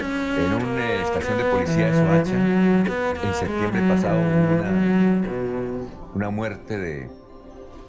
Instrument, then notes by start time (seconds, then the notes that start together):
cello
0.00 C#4
0.60 A#3
1.22 B3
1.66 E3
2.25 F#3
2.87 B3
3.15 A#3
3.46 G#3
3.73 F#3
4.07 E3
4.64 F#3
5.27 B2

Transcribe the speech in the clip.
en una estación de policía de Soacha, en septiembre pasado hubo una, una muerte de